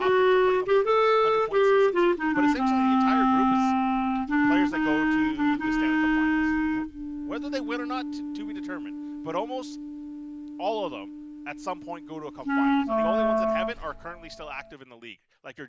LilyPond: \new Staff \with { instrumentName = "clarinet" } { \time 4/4 \tempo 4 = 140 fis'4. g'8 a'4. g'8~ | g'8 f'8 dis'8 d'8 c'2~ | c'2 d'4 dis'4~ | dis'8 d'8 dis'2. |
d'1~ | d'1~ | d'1~ | d'4 cis'4 a2 | }